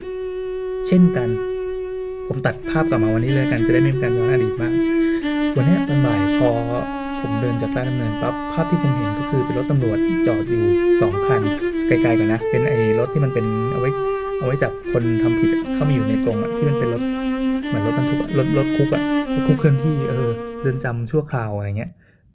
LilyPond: \new Staff \with { instrumentName = "viola" } { \time 4/4 \tempo 4 = 92 fis'1 | e'4 d'8 e'8 fis'4 e'4 | d'8 cis'8 d'4 cis'2 | d'2. e'4 |
f'4 g'8 d'16 f'16 e'4 a'4 | g'2~ g'8. f'16 e'4 | c'4 ais4 c'4 d'4 | dis'4 d'8 c'8 ais2 | }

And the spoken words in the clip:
เช่นกันผมตัดภาพกลับมาวันนี้เลยกันจะได้ไม่มีการย้อนอดีตมากวันนี้ตอนบ่ายพอ ผมเดินจากลาดดำเนินปั๊บภาพที่ผมเห็นก็คือเป็นรถตำรวจจอดอยู่ 2 คัน ไกลๆก่อนนะ เป็นไอ้รถที่มันเป็นเอาไว้เอาไว้จับคนทำผิดเข้ามาอยู่ในกรงอะที่มันเป็นรถเหมือนรถบรรทุกรถรถคุกอะคุกเคลื่อนที่เออเดินจำชั่วคราวอะไรเงี้ย